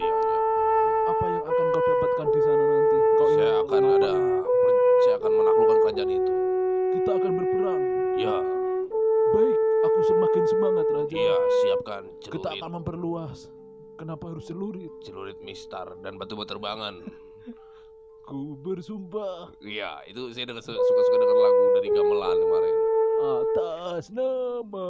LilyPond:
\new Staff \with { instrumentName = "horn" } { \time 4/4 \tempo 4 = 81 a'2 b'4 a'4~ | a'4 g'8 fis'8 b'4 a'4 | fis'1 | a'2. b'4 |
a'1~ | a'1~ | a'1 | b'4. gis'8 a'2 | }